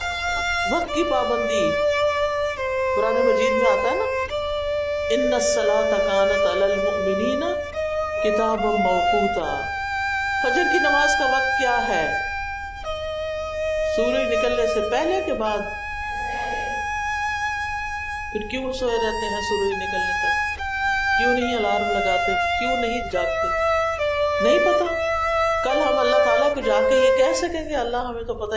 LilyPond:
\new Staff \with { instrumentName = "violin" } { \time 4/4 \tempo 4 = 70 f''4 d''2 c''4~ | c''4 d''2.~ | d''4 dis''4 f''4 g''4~ | g''2. dis''4~ |
dis''2 gis''2~ | gis''2 ais''4 gis''4 | g''4 f''2 e''4 | d''4 e''4 d''4 c''4 | }